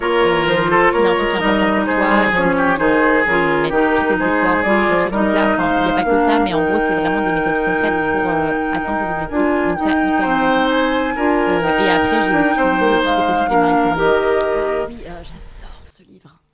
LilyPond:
<<
  \new Staff \with { instrumentName = "flute" } { \time 4/4 \tempo 4 = 129 cis''4 c''4 cis''4 dis''4 | c''4 cis''4 c''4 ais'4~ | ais'4 c''4 d''4 dis''4 | f''2 g''2~ |
g''1 | gis''4 g''2 gis''4~ | gis''4 g''2. | f''2 dis''2 | }
  \new Staff \with { instrumentName = "oboe" } { \time 4/4 ais'4. a'8 ais'2 | gis'4. g'8 gis'2 | g'4 gis'2 ais'4 | c''4 ais'2.~ |
ais'1~ | ais'2 c''2 | ais'2. c''4~ | c''4 ais'2. | }
  \new Staff \with { instrumentName = "clarinet" } { \time 4/4 f'2. dis'4~ | dis'4 cis'4 dis'4 f'4 | dis'2 f'4 dis'4~ | dis'4 d'4 dis'2~ |
dis'1 | f'4 dis'2. | f'4 dis'2.~ | dis'4 d'4 g'2 | }
  \new Staff \with { instrumentName = "bassoon" } { \time 4/4 ais4 f4 ais8 gis8 g4 | gis8 g8 f4 dis4 cis4 | dis4 gis4 g8 f8 g4 | gis4 ais4 dis2~ |
dis2. dis'4 | d'4 dis'4 c'2 | d'4 dis'4. d'8 c'8 ais8 | gis4 ais4 dis2 | }
>>